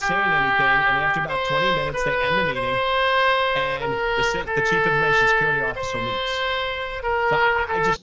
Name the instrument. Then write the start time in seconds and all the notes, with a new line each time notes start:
oboe
0.00 G4
1.28 C5
1.93 B4
2.54 C5
3.79 A#4
4.46 A4
5.75 C5
7.02 A#4
7.68 A4